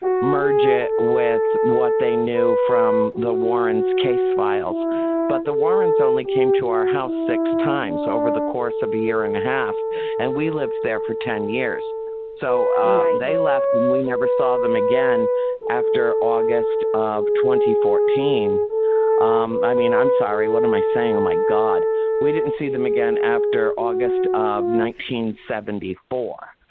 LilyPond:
\new Staff \with { instrumentName = "horn" } { \time 4/4 \tempo 4 = 77 fis'8 gis'8 a'2 b'4 | fis'2 e'4 a'4 | g'8 fis'8 e'4 d'4 a'4~ | a'1 |
b'4 cis''4 b'2 | a'2 gis'2 | a'4 b'4 a'2~ | a'4 gis'4. fis'4 f'8 | }